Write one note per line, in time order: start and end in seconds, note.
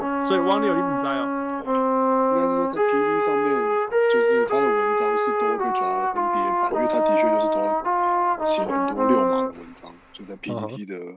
0.00 1.64 C#4
1.64 2.76 C4
2.76 3.88 G#4
3.91 4.47 A#4
4.49 5.59 G#4
5.59 6.15 F#4
6.15 6.71 F4
6.73 7.84 D#4
7.84 8.38 F4
8.38 8.66 D#4
8.68 8.95 C#4
8.95 9.51 C4